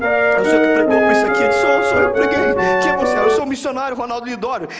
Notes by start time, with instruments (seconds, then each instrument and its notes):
0.00 tuba A#3, trombone A#4, horn D5, trumpet F5
0.43 tuba D#4, horn D#5, trumpet F#5
0.85 tuba C4, trombone G#4, trumpet G#5
1.27 tuba C#4, horn C#5, trumpet F5
1.93 tuba B3
2.12 tuba A3, trombone C#4, trumpet F#5
2.35 tuba G#3
2.55 tuba F#3, trombone F#4, trumpet A5
2.99 tuba B3, trumpet D5
3.18 tuba A3, horn B4
3.31 horn A4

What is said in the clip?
É o senhor que pregou por isso aqui? Eu disse: Sou, sou eu que preguei. Quem é você? Eu sou o missionário Ronaldo Lidório.